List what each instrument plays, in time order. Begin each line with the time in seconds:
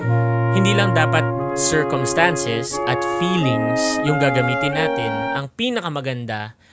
0.00 tuba A#2, horn C#4, saxophone F4, trumpet A#4
1.36 tuba C#3, trumpet G#4
2.69 tuba C#4, horn F4, saxophone G#4, trumpet C#5
3.38 tuba C4, horn D#4, trumpet D#5
4.05 horn C#4, tuba C#4, trumpet F5
4.72 tuba A#3, saxophone A#4, trumpet G5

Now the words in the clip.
Hindi lang dapat circumstances at feelings yung gagamitin natin, ang pinakamaganda